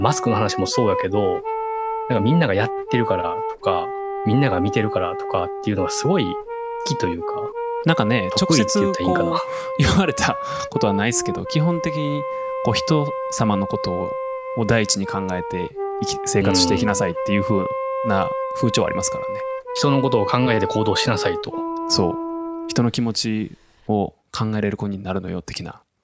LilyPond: \new Staff \with { instrumentName = "saxophone" } { \time 4/4 \tempo 4 = 84 fis'4 b'8 g'8 a'4. g'8 | a'4 g'2. | gis'4 ais'4 gis'8 ais'8 c''4~ | c''2 cis''4 a'8 f'8 |
c''1~ | c''4 ais'4 g'4 a'8 b'8 | c''2.~ c''8 b'8~ | b'8 a'4 gis'8 e'2 | }